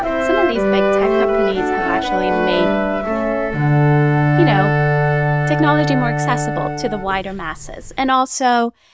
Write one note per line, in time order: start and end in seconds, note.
0.00 0.53 C4
0.00 0.25 E4
0.00 0.54 C5
0.00 0.53 E5
0.28 0.53 F4
0.53 1.01 G3
0.53 1.54 G4
0.53 1.01 B4
0.53 1.02 D5
1.01 1.51 A3
1.01 1.26 C5
1.01 1.52 E5
1.28 1.53 B4
1.53 1.79 D4
1.53 1.80 F#4
1.53 2.02 A4
1.53 2.50 F#5
1.79 2.02 C#4
1.79 2.04 E4
2.02 2.28 B3
2.02 3.05 D4
2.02 3.03 B4
2.30 2.54 A3
2.50 3.04 G3
2.50 3.51 E5
3.05 3.53 A3
3.05 3.53 C#4
3.05 7.09 A4
3.53 7.06 D3
3.53 7.06 D4
3.53 7.10 F#5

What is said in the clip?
some of these big tech companies have actually made, you know, technology more accessible to the wider masses and also